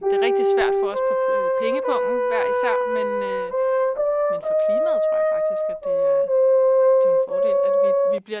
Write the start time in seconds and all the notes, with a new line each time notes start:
0.01 G4
0.92 C5
1.83 B4
3.50 C5
3.96 D5
4.42 D#5
5.81 C#5
6.27 C5
7.28 C#5